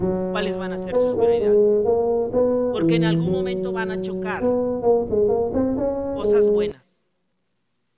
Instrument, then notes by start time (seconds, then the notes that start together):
tuba
0.00 F#3
0.91 B3
1.17 A#3
1.40 G#3
1.84 A#3
2.32 B3
2.78 E3
3.24 F#3
4.40 B3
4.82 A#3
5.10 G#3
5.28 A#3
5.53 C4
5.77 C#4
6.21 G#3